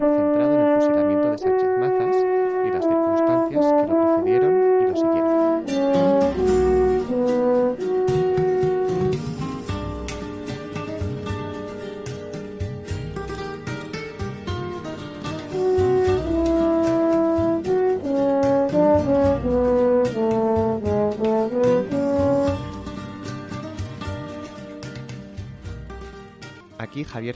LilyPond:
\new Staff \with { instrumentName = "horn" } { \time 4/4 \tempo 4 = 85 d'2 fis'2 | e'4 d'8 e'8 fis'4 e'4 | cis'4 fis'4 b4 fis'4~ | fis'4 gis'2.~ |
gis'1~ | gis'2 fis'4 e'4~ | e'4 fis'8 cis'4 d'8 cis'8 b8~ | b8 a4 gis8 a8 b8 cis'4 | }